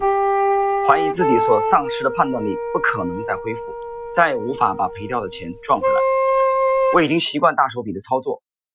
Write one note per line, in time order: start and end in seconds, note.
0.00 1.15 G4
1.18 1.76 A4
1.76 5.80 A#4
5.80 6.97 C5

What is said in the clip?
怀疑自己所丧失的判断力不可能再恢复，再也无法把赔掉的钱赚回来。我已经习惯大手笔的操作，